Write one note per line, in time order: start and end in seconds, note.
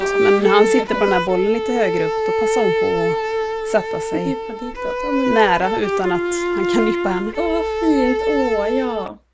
0.00 0.42 G4
0.42 0.85 A4
0.86 1.29 B4
1.29 4.74 A4
4.75 5.61 B4
5.63 5.81 A4
5.81 6.03 G4
6.03 7.32 F4
7.34 9.07 A4